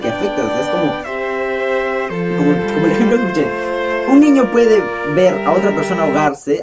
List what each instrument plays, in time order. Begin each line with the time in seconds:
0.00 cello B3, horn D4, violin D5, trumpet G5
1.03 cello C4, horn G4, violin C5, trumpet E5
2.09 cello F3, horn F4, violin A4, trumpet C5
2.62 cello G3
3.14 cello A3, violin C5
4.19 cello A#3, violin A#4, trumpet D5
5.25 cello G3, horn G4, trumpet E5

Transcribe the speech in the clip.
que afecta. O sea, es como, como, como el ejemplo que escuché, un niño puede ver a otra persona ahogarse,